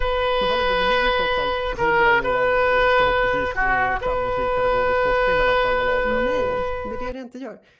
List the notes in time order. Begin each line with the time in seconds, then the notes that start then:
0.00 B4
1.77 A#4
2.23 B4
3.55 F#4
4.01 B4